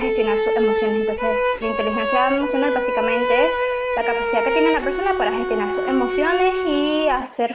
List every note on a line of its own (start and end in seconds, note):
0.00 1.17 A4
1.17 1.57 B4
1.61 2.40 C#5
2.40 3.99 B4
3.99 4.79 A#4
4.80 7.20 F#4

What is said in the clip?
gestionar sus emociones. Entonces, la inteligencia emocional básicamente es la capacidad que tiene la persona para gestionar sus emociones y hacer